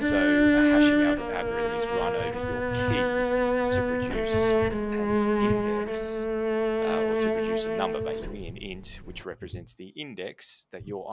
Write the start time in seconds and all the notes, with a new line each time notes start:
0.00 D4
1.17 A#3
2.33 B3
4.13 A3
4.71 G#3
5.86 A3